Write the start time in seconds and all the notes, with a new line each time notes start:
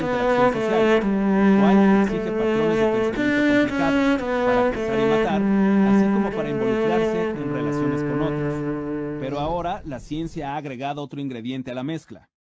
0.00 B3
0.53 A3
1.01 G3
2.07 A3
3.16 D4
3.68 C#4
4.19 B3
4.75 A3
5.28 G3
6.32 A3
7.34 D3